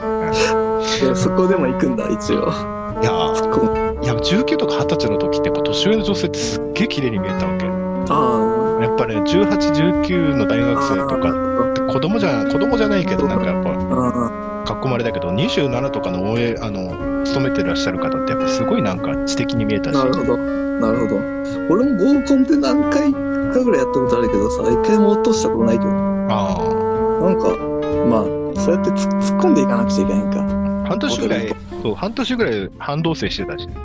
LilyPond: \new Staff \with { instrumentName = "bassoon" } { \time 4/4 \tempo 4 = 61 a4 fis4 gis4 a4 | d2.~ d16 fis8.~ | fis16 a4 d'4 cis'4 c'8.~ | c'16 cis'4 fis4 gis4 cis8.~ |
cis4~ cis16 cis'4 c'4 cis'8.~ | cis'2. d'8 cis'8 | b4 a4 g4 a4 | d4 g2. | }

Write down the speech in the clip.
うん。いや、そこでも行くんだ、一応。いや いや、19とか20歳の時ってやっぱ年上の女性ってすっげえ綺麗に見えたわけ。ああ。やっぱね、18、19の大学生とか。って子供じゃ、子供じゃないけど、なんかやっぱ、あ かっこまれだけど、27とかの OA、あの、勤めてらっしゃる方ってやっぱすごいなんか知的に見えたあ、し。なるほど。なるほど。俺も合コンって何回かぐらいやったことあるけどさ、一回も落としたことないけど。ああ。なんか、まあ、そうやってつ突っ込んでいかなくちゃいけないんか。半年ぐらい、そう、半年ぐらい半同棲してたし。